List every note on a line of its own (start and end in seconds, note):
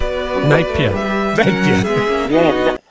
0.00 0.67 B3
0.00 0.91 F#4
0.00 1.37 B4
0.00 0.92 D5
0.67 0.91 A3
0.91 1.39 G3
0.91 1.37 G4
0.91 1.39 E5
1.38 1.87 F#3
1.38 1.85 C#4
1.38 1.82 A#4
1.38 1.83 F#5
1.82 2.07 G#3
1.82 2.07 B3
1.82 2.28 G#4
1.82 2.29 E5
2.07 2.30 A#3
2.07 2.28 C#4
2.28 2.76 B3
2.28 2.75 D#4
2.28 2.77 F#4
2.28 2.77 D#5